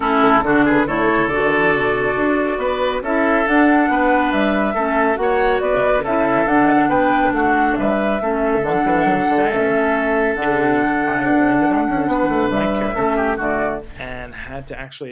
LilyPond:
<<
  \new Staff \with { instrumentName = "flute" } { \time 4/4 \tempo 4 = 139 a'4. b'8 cis''4 d''4~ | d''2. e''4 | fis''2 e''2 | fis''4 d''4 e''4 fis''4 |
g''4 fis''4 e''2 | fis''2 e''2 | fis''1~ | fis''4 e''2 d''4 | }
  \new Staff \with { instrumentName = "oboe" } { \time 4/4 e'4 fis'8 gis'8 a'2~ | a'2 b'4 a'4~ | a'4 b'2 a'4 | cis''4 b'4 a'2 |
b'4 fis'4 b'4 a'4~ | a'1~ | a'1 | b'2 a'8 g'8 fis'4 | }
  \new Staff \with { instrumentName = "clarinet" } { \time 4/4 cis'4 d'4 e'4 fis'4~ | fis'2. e'4 | d'2. cis'4 | fis'2 e'4 d'4~ |
d'2. cis'4 | d'2 cis'2 | d'1~ | d'2 cis'4 a4 | }
  \new Staff \with { instrumentName = "bassoon" } { \time 4/4 a4 d4 a4 d4~ | d4 d'4 b4 cis'4 | d'4 b4 g4 a4 | ais4 b4 cis'4 d'4 |
b4 a4 g4 a4 | d8 e8 fis8 d8 a2 | d2 d'4. cis'8 | b8 a8 g4 a4 d4 | }
>>